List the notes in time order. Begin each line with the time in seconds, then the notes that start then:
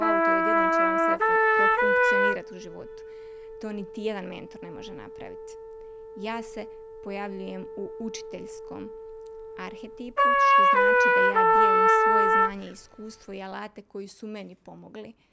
0.00 E4
1.19 A4
1.77 B4
2.36 A4
10.17 C#5
10.74 B4
11.34 A4